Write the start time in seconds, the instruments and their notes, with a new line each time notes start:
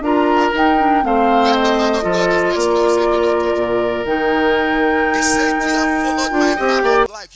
0.00 bassoon D4, clarinet F4, oboe A#4, flute A#5
0.52 clarinet D#4, bassoon D#4, flute G5
0.78 clarinet D4
1.02 bassoon A3, clarinet C4, oboe C5, flute F5
1.53 flute D#5
2.01 bassoon F3, clarinet F4, oboe A4
2.54 bassoon A#3, oboe A#4, flute D5
3.55 bassoon A#2
4.05 bassoon D#3, clarinet D#4, flute G5
5.58 bassoon D#4
6.30 bassoon D4, clarinet F4
6.55 bassoon C4, clarinet G4, oboe D#5
6.82 bassoon A#3, oboe D5